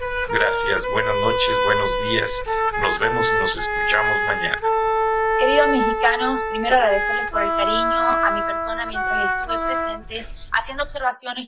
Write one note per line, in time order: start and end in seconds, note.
0.00 0.27 B4
0.28 0.82 A#4
0.82 2.44 B4
2.46 2.72 A4
2.72 2.99 G#4
3.00 3.54 A4
3.57 4.62 G#4
4.62 6.78 A4
6.78 7.31 G#4
7.31 8.92 E4
8.92 9.46 F#4
9.47 10.01 E4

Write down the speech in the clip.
Gracias, buenas noches, buenos días, nos vemos y nos escuchamos mañana. Queridos mexicanos, primero agradecerles por el cariño a mi persona mientras estuve presente, haciendo observaciones